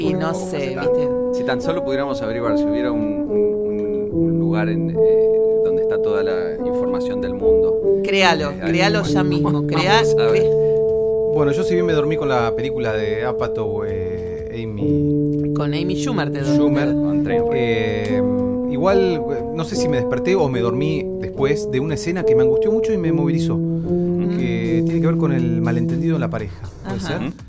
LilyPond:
\new Staff \with { instrumentName = "tuba" } { \time 4/4 \tempo 4 = 73 fis4 b4 cis'4 d'4 | gis4 e4 a2 | b4 a8 g8 fis8 e8 d4 | a1~ |
a2 d2 | d'4 ais4 b4 ais4 | b4 fis4 gis4 a4 | e4 f4 e2 | }